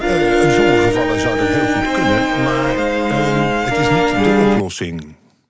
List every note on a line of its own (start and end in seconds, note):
0.00 0.92 D4
0.00 0.91 F4
0.00 1.83 A#4
0.00 0.92 F5
0.91 3.67 D#4
0.91 1.37 D#4
0.91 2.77 G5
1.37 1.83 D4
1.83 2.29 C4
1.83 3.67 C5
2.29 2.75 A#3
2.76 3.68 G#3
2.76 4.60 F5
3.69 4.15 A#3
3.69 4.60 D4
3.69 4.15 A#4
4.15 4.60 G3
4.15 4.60 G#4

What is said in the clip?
Eh, in sommige gevallen zou dat heel goed kunnen, maar ehm, het is niet de oplossing.